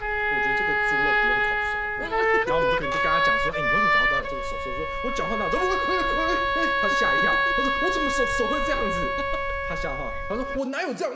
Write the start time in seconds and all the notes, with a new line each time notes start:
0.00 G#4
2.10 A4
2.45 B4
2.81 C#5
3.52 D5
4.23 C#5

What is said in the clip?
我。觉得这个猪肉不用烤熟，这样然后我们就可以就跟他讲说，哎、你为什么讲话都要有这个手势？我说我讲话哪有这么，哎哎哎他吓一跳，他说我怎么手手会这样子？他吓坏，他说我哪有这样？